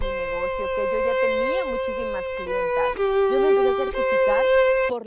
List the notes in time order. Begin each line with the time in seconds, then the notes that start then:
0.01 C5
2.46 B4
2.96 G4
3.93 C5